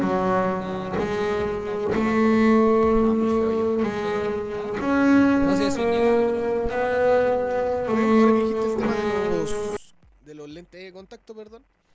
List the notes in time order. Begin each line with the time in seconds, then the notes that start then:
0.00 F#3
0.98 G#3
1.94 A3
3.83 G#3
4.80 C#4
5.74 A#3
6.70 B3
7.87 A3
8.84 G#3